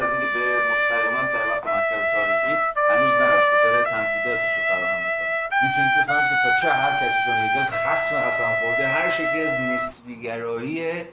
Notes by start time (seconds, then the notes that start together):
0.00 D5
1.65 E5
2.75 D5
3.85 E5
5.50 G5
6.07 F#5
6.61 G5
7.71 E5